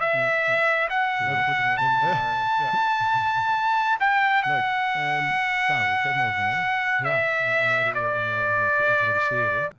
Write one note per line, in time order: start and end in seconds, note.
0.00 0.88 E5
0.89 1.76 F#5
1.76 3.97 A5
3.99 4.42 G5
4.42 7.04 F#5
7.04 7.93 E5
7.94 9.71 D5